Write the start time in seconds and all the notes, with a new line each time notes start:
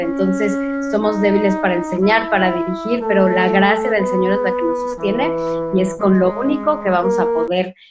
0.00 C#4
0.99 D#4
2.01 E4
3.00 A3
3.96 B3
4.96 E3
5.98 G#3
7.00 A#3